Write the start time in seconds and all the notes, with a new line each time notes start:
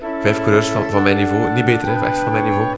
0.00 C#4 E4 A4 E5
0.91 D4 F#5
1.83 B3 B4 G5
2.30 C#5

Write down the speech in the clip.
vijf coureurs van, van mijn niveau. Niet beter, hè, echt van mijn niveau.